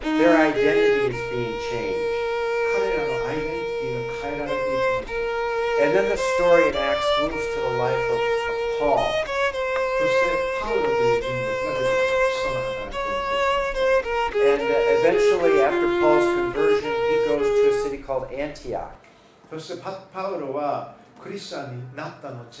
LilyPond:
\new Staff \with { instrumentName = "violin" } { \time 4/4 \tempo 4 = 107 dis'4 gis'4 ais'2~ | ais'1 | c''4 ais'2 c''4 | d''4 ais'2. |
dis''8 cis''8 c''2 ais'4 | c''2. cis''4~ | cis''8 c''8 ais'8 gis'8 ais'4 gis'8 g'8 | f'4. gis'8 ais'4 gis'4 | }